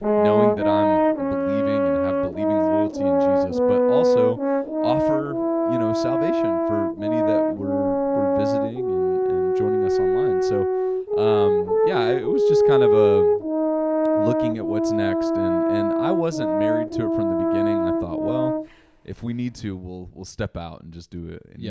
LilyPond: \new Staff \with { instrumentName = "horn" } { \time 4/4 \tempo 4 = 103 gis4 dis'4 cis'2 | dis'4 cis'4 b4. cis'8 | dis'4 e'2. | dis'4 cis'2 fis'4~ |
fis'2. gis'4 | a'8 fis'8 gis'2 dis'4~ | dis'4 e'2. | dis'4 e'2 dis'4 | }